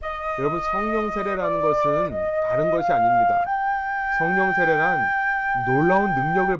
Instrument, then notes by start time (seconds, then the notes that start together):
flute
0.01 D#5
1.39 D5
2.09 D#5
2.77 F5
3.45 G5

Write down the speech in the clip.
여러분 성령 세례라는 것은 다른 것이 아닙니다. 성령 세례란 놀라운 능력을